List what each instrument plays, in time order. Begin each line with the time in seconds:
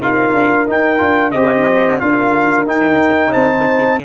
0.00 tuba D#4, trombone F4, horn A#4, trumpet F5
0.33 tuba D4
0.66 trombone D#4, tuba D#4, trumpet G5
0.97 tuba D4, trombone F4
1.31 tuba C4, trombone G4, horn C5, trumpet D#5
1.99 tuba D4, trombone F4, horn A#4, trumpet F5
2.66 trombone D#4, tuba D#4, trumpet G5
3.31 tuba C4, horn C5, trumpet A5